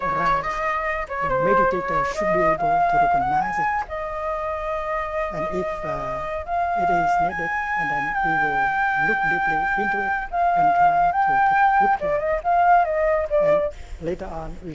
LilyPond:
\new Staff \with { instrumentName = "flute" } { \time 4/4 \tempo 4 = 140 cis''4 dis''4. cis''8 c''4 | cis''4 dis''4 f''4. fis''8 | gis''4 dis''2.~ | dis''2. f''4~ |
f''4 gis''2 g''4~ | g''1 | f''2 g''2 | d''8 dis''8 f''4 dis''4 d''4 | }